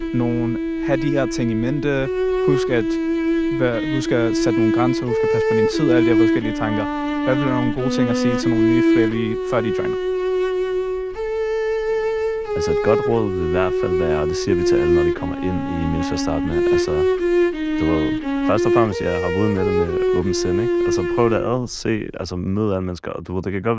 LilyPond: \new Staff \with { instrumentName = "viola" } { \time 4/4 \tempo 4 = 89 e'2. fis'4 | e'4. dis'8 e'4. a'8~ | a'8 e'4 d'2 b8~ | b8 e'4 fis'2~ fis'8~ |
fis'8 a'2 gis'4 fis'8~ | fis'4. f'4 cis'4.~ | cis'8 f'8 fis'8 f'8 dis'4 cis'8 f'8 | ais'4 gis'8 fis'8 f'2 | }